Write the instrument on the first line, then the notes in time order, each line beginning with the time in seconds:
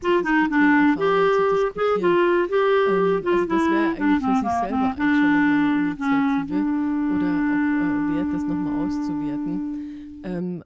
clarinet
0.02 F4
0.23 D#4
0.49 D4
0.97 G4
1.75 G#4
2.00 F4
2.48 G4
3.22 F4
3.46 E4
3.96 D4
4.20 C4
4.42 A#3
4.69 C4
4.97 D4
5.97 C#4
6.45 D4